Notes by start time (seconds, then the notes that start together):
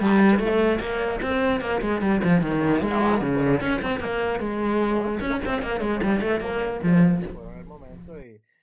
0.00 G3
0.39 A3
0.80 A#3
1.21 C4
1.61 A#3
1.81 G#3
2.01 G3
2.23 F3
2.41 D#3
2.81 G#3
3.21 C#3
3.60 C#4
3.81 C4
3.99 A#3
4.39 G#3
5.20 C#4
5.45 C4
5.62 A#3
5.80 G#3
6.03 G3
6.20 A3
6.40 A#3
6.82 F3